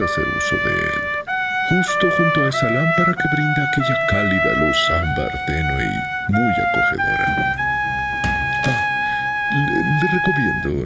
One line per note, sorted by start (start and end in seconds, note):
0.00 1.26 D5
1.26 1.87 F#5
1.87 2.50 D5
2.52 3.15 E5
3.16 3.79 F#5
3.79 5.02 E5
5.02 6.29 F#5
6.32 6.95 F5
6.97 7.56 G5
7.56 10.72 G#5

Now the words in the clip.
hacer uso de él. Justo junto a esa lámpara que brinda aquella cálida luz ámbar tenue y muy acogedora. Le, recomiendo